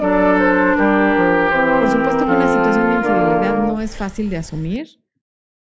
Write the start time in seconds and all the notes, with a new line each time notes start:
0.00 F#3 D4 A4 D5
0.39 C5
0.76 G3 G4 A#4
1.16 F3
1.49 E3 C4 C5
1.89 A#4
2.26 F3 F4 A4
3.00 D3 A#3 A#4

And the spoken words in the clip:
Por supuesto que una situación de infidelidad no es fácil de asumir,